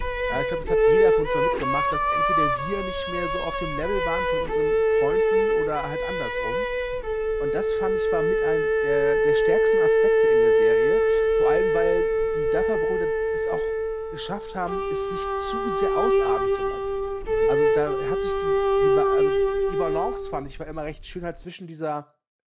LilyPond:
\new Staff \with { instrumentName = "viola" } { \time 4/4 \tempo 4 = 94 b'4 a'4 b'8 cis''8 d''4 | cis''2 b'4 a'4~ | a'4 b'2 a'4~ | a'1~ |
a'1~ | a'2. g'4~ | g'2. a'4 | g'1 | }